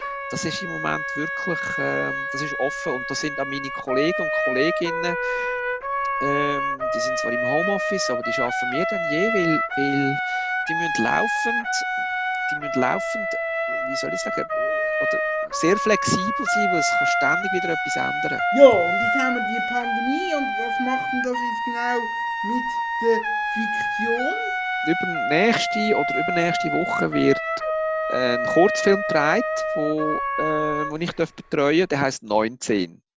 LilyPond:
\new Staff \with { instrumentName = "trumpet" } { \time 4/4 \tempo 4 = 62 cis''1 | dis''4 b'4 cis''4 dis''4~ | dis''8 e''16 fis''16 e''4 fis''4 gis''4 | fis''4 e''2 dis''4 |
cis''4 f''4 fis''4 f''4 | fis''8 g''4. ais''2 | gis''4 fis''4 f''2 | e''8 dis''2~ dis''8 cis''4 | }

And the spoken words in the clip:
Das ist im Moment wirklich, ähm, das ist offen und da sind auch meine Kollegen und Kolleginnen, ähm, die sind zwar im Homeoffice, aber die arbeiten mehr denn je, weil, weil die müssen laufend, die müssen laufend, wie soll ich sagen, oder sehr flexibel sein, weil es kann ständig wieder etwas ändern. Ja, und jetzt haben wir die Pandemie und was macht denn das jetzt genau mit der Fiktion? Über nächste oder übernächste Woche wird ein Kurzfilm gedreht, wo, äh, wo ich betreuen darf. Der heißt 19